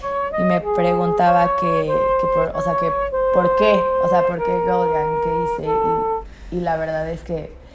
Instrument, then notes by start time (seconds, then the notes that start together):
saxophone
0.00 C#5
0.31 D#5
0.60 G#4
1.23 C#5
1.86 C5
2.51 C#5
3.11 C5
4.36 A#4
5.62 A4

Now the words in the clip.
y me preguntaba que, que por, o sea, que por qué, o sea, por qué Girl Gang, qué hice y, y la verdad es que